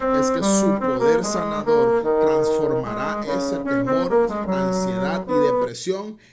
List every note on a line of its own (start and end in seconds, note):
0.00 0.40 C4
0.40 0.80 G3
0.80 0.99 C4
0.99 1.20 A#3
1.23 1.63 G#3
1.65 2.02 A#3
2.02 2.83 D#3
2.84 3.25 G#3
3.25 3.64 C#3
3.64 3.84 C#4
3.85 4.05 C4
4.10 4.28 A#3
4.28 4.45 G#3
4.45 5.26 F#3
5.26 5.67 B3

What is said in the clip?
es que su poder sanador transformará ese temor, ansiedad y depresión